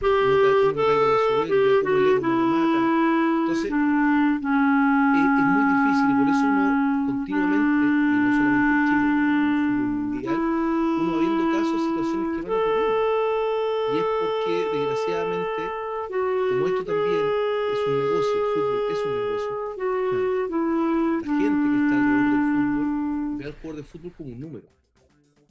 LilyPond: \new Staff \with { instrumentName = "clarinet" } { \time 4/4 \tempo 4 = 82 g'4 a'4 g'8 fis'8 e'4~ | e'4 d'4 cis'2~ | cis'2 d'2~ | d'2 e'2~ |
e'4 a'2.~ | a'2 fis'4 gis'4~ | gis'2. fis'4 | e'4 d'2. | }